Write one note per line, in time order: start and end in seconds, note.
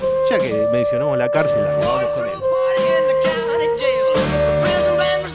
0.00 0.48 C5
0.50 2.40 D5
2.40 3.34 C5
3.34 3.79 A#4
3.79 4.26 C5
4.30 5.25 D5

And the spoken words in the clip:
ya que mencionamos la cárcel, vamos con él.